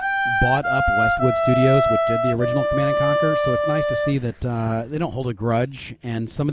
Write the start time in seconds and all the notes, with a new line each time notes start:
0.00 G5
0.62 F5
1.18 E5
2.38 D5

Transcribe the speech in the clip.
bought up Westwood Studios, which did the original Command and Conquer. So it's nice to see that uh, they don't hold a grudge, and some of